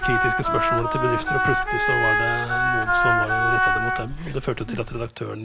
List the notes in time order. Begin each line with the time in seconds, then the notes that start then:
0.00 F#4
0.43 E4
0.81 D#4
1.25 F#4
1.65 G#4
2.48 F#4
2.86 F4
3.27 F#4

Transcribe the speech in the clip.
kritiske spørsmålene til bedrifter, og plutselig så var det noen som var retta det mot dem. Og det førte til at redaktøren